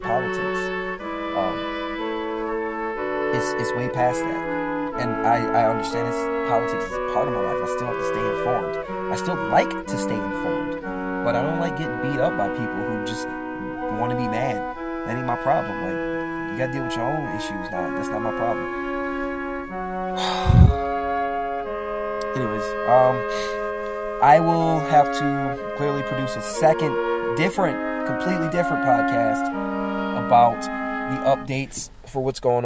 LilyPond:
<<
  \new Staff \with { instrumentName = "flute" } { \time 4/4 \tempo 4 = 61 cis''4 d''4 cis''4 b'4~ | b'4 a'4 e''4 d''4 | cis''8 d''16 e''16 cis''4 b'4 ais'4 | b'2 fis''4 gis''4~ |
gis''1 | fis''4 f''4 dis''2~ | dis''4 f''4 dis''4 cis''4 | dis''4 f''4 dis''2 | }
  \new Staff \with { instrumentName = "oboe" } { \time 4/4 a'4 b'4. a'4. | gis'4 e'4 cis''4. b'8~ | b'4 ais'4 b'4 fis'4~ | fis'2 b'2~ |
b'2 cis''2~ | cis''8 c''8 cis''4 c''2~ | c''4 cis''4 c''4 ais'4 | gis'8 fis'8 f'4 ais'4 gis'4 | }
  \new Staff \with { instrumentName = "clarinet" } { \time 4/4 fis'4 e'2 fis'4 | e'8 d'8 cis'2 fis'4 | g'4 fis'8 e'8 d'4 cis'4 | dis'2. e'4~ |
e'2 f'2 | fis'4 gis'2.~ | gis'2. f'4 | dis'4 cis'2 c'4 | }
  \new Staff \with { instrumentName = "bassoon" } { \time 4/4 fis4 gis4 a4 d4 | e4 a,4 ais4 b4 | e4 fis4 g8 e8 fis4 | b,2 b4 e'4 |
e4 e'8 dis'8 cis'8 c'8 cis'4 | fis4 cis4 gis2~ | gis4 cis'4 gis4 ais4 | c'4 cis'4 g4 gis4 | }
>>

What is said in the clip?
politics. Um it's it's way past that. And i i understand it's politics is a part of my life. I still have to stay informed. I still like to stay informed but i don't like getting beat up by people who just want to be mad. That ain't my problem. Like you gotta deal with your own issues now. That's not my problem. Anyways, um, I will have to clearly produce a second, different, completely different podcast about the updates for what's going